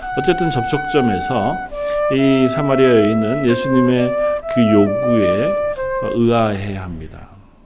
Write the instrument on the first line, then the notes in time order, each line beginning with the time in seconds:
flute
0.00 F#5
1.70 D5
2.16 E5
3.48 C5
3.95 D5
4.41 E5
4.86 D5
5.75 C5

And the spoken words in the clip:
어쨌든 접촉점에서 이 사마리아 여인은 예수님의 그 요구에 의아해야 합니다.